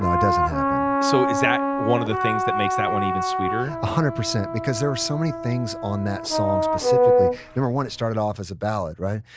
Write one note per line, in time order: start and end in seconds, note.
0.00 0.50 F4
0.50 2.08 C#4
2.09 3.66 F#4
3.66 6.29 E4
6.29 6.81 D#4
6.81 7.34 B3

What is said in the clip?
No, it doesn't happen. So is that one of the things that makes that one even sweeter? A hundred percent, because there were so many things on that song specifically. Number one, it started off as a ballad, right?